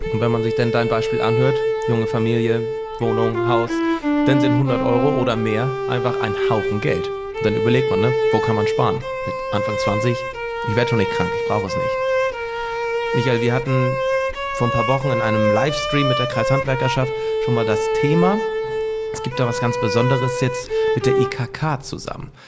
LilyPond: \new Staff \with { instrumentName = "violin" } { \time 4/4 \tempo 4 = 90 a'1~ | a'8 g'8 f'8 e'8 d'4 c'4 | g'2. a'4~ | a'4. c''2 ais'8~ |
ais'4. c''4 ais'4.~ | ais'8 c''4 cis''4 c''4 d''8~ | d''8 c''8 ais'8 a'2~ a'8~ | a'4 b'2 a'8 g'8 | }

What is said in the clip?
Und wenn man sich denn dein Beispiel anhört, junge Familie, Wohnung, Haus, dann sind 100 Euro oder mehr einfach ein Haufen Geld. Dann überlegt man, ne, wo kann man sparen? Mit Anfang 20, ich werde schon nicht krank, ich brauche es nicht. Michael, wir hatten vor ein paar Wochen in einem Livestream mit der Kreishandwerkerschaft schon mal das Thema. Es gibt da was ganz Besonderes jetzt mit der IKK zusammen